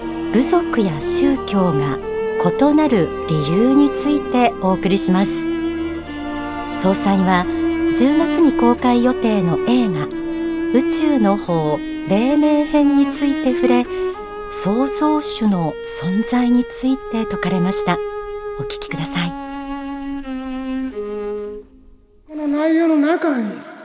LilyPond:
\new Staff \with { instrumentName = "viola" } { \time 4/4 \tempo 4 = 89 e'4. f'8 g'4 a'4 | g'2. e'4~ | e'4 d'2 e'4 | d'8 e'8 fis'2 e'4~ |
e'4 dis'2 cis'8 dis'8 | f'8 fis'8 gis'2 ais'4~ | ais'4 gis'2. | cis'2 c'4 gis4 | }